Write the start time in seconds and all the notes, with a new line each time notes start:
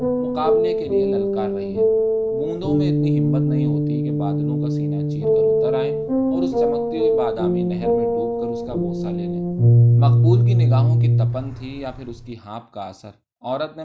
0.00 B3
0.43 A3
0.88 G3
1.74 A3
2.64 D3
5.21 A3
6.08 C4
6.52 A#3
6.95 A3
7.38 F3
7.82 A#3
8.74 F3
9.58 A#2